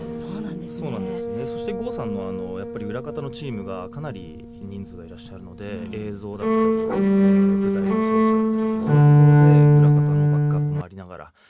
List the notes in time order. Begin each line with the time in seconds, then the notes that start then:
0.00 A#3
6.41 A3
6.93 G3
7.90 A3
8.87 D3